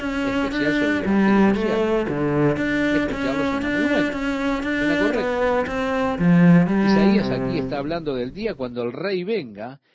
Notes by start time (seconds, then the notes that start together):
0.00 C#4
0.51 D4
1.05 G3
1.55 A3
2.08 D3
2.56 D4
3.11 C#4
3.62 D4
4.12 C#4
4.62 D4
5.14 B3
5.66 C4
6.18 F3
6.67 G3
7.20 C3